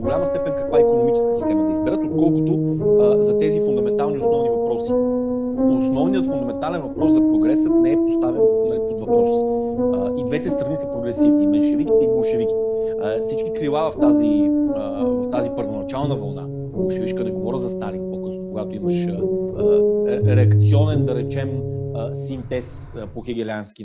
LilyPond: \new Staff \with { instrumentName = "tuba" } { \time 4/4 \tempo 4 = 86 cis'4 ais4 dis'4 dis4 | gis2 ais4 b4 | c'4 cis'4 dis'4 e'4 | a4 ais4 b4 cis'4 |
d'4 a2. | d'4 cis'8 b8 cis'4 cis4 | fis2. f8 fis8 | gis4 gis,4 cis2 | }